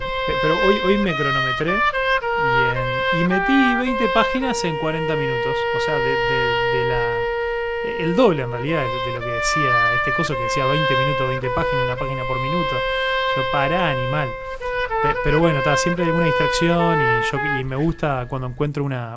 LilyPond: \new Staff \with { instrumentName = "oboe" } { \time 4/4 \tempo 4 = 109 c''2 dis''4 d''8 c''8 | ais'4 c''4 g'4 c''4 | ais'1~ | ais'2.~ ais'8. c''16~ |
c''8. d''2 c''4~ c''16~ | c''8. b'4 c''2~ c''16~ | c''2~ c''8 b'8 a'8 b'8 | c''4 b'4. a'4 gis'8 | }